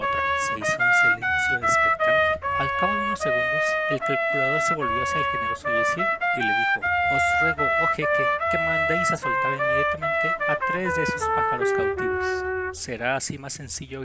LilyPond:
\new Staff \with { instrumentName = "trumpet" } { \time 4/4 \tempo 4 = 150 cis''4. dis''8 f''4 fis''4 | e''4 dis''4 cis''2 | dis''2 e''2 | cis''2 d''4 e''8 f''8 |
g''4 f''2 e''4 | d''4 e''2 c''4 | d''4 e''4 d''8 c''8 b'4 | a'4 g'4 fis'2 | }